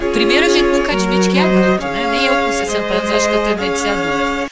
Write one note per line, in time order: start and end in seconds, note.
0.00 0.89 C#4
0.00 0.87 F4
0.00 0.88 G#4
0.00 1.35 C#5
0.87 1.77 F#3
0.87 1.77 F#4
0.87 1.33 A#4
1.33 1.78 C5
1.33 1.80 D#5
1.77 2.67 C#4
1.77 4.48 G#4
1.77 2.66 C#5
1.77 2.68 F5
2.66 3.58 G#3
2.66 3.56 C5
2.66 3.57 D#5
3.57 4.48 C#4
3.57 4.48 C#5
3.57 4.47 F5